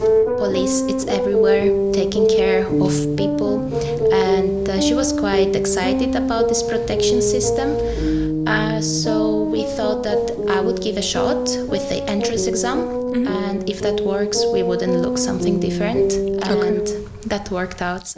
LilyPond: \new Staff \with { instrumentName = "tuba" } { \time 4/4 \tempo 4 = 113 a8 b8 c'4 b8 a8 g4 | a4 d4 d'8 c'8 ais8 a8 | g4 d'4 g4 c'4 | ais4 gis4 ais4 dis4~ |
dis4 dis'4 cis'8 b8 ais8 gis8 | fis4 b4 cis'4 ais16 fis8. | b4 fis4 gis4 ais4 | b4 f4 g4 gis4 | }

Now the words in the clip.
police it's everywhere taking care of people. And uh, she was quite excited about this protection system uh, so we thought that I would give a shot with the entrance exam, mm-hmm. and if that works, we wouldn't look something different. And okay. that worked out.